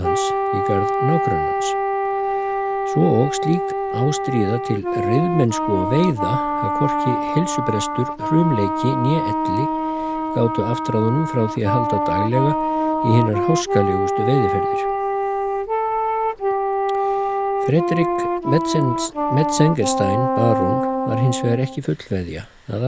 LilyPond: \new Staff \with { instrumentName = "saxophone" } { \time 4/4 \tempo 4 = 88 g'1~ | g'2. f'4 | dis'4 d'2. | dis'1~ |
dis'4 d'4 dis'4. f'8 | g'2. a'4 | g'2 f'4 e'4 | d'4 c'2. | }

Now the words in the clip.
hans í gard nágrannans. Svo og slík ástríða til reyðmennsku og veiða að korki helsubrestur, hrumleiki, nýjelli gáttu aftráðunum frá því að halda daglega í hinnar háskalegustu veiðiferðir. Fredrik Metzengerstein, barón, var hins vegar ekki fullveðja að